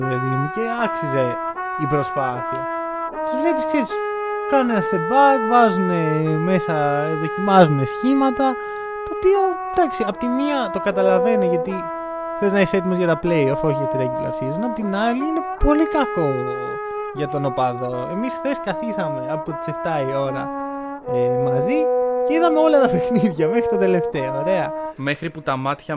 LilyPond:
\new Staff \with { instrumentName = "trombone" } { \time 4/4 \tempo 4 = 77 fis'4 e'4 fis'4 e'4 | dis'4 gis'4 a'2 | gis'1 | fis'4 e'4 b4 e'4~ |
e'4 dis'2 e'8 fis'8 | gis'2 fis'4 e'4 | dis'4 e'4 cis'4 b4~ | b2 ais4 dis'4 | }